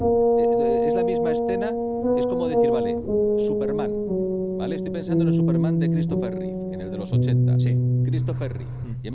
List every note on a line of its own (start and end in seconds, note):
0.00 2.02 A#3
2.02 2.51 B3
2.51 3.02 A#3
3.06 4.07 G#3
4.07 5.07 F#3
5.07 6.09 E3
6.11 7.11 F#3
7.11 8.13 B2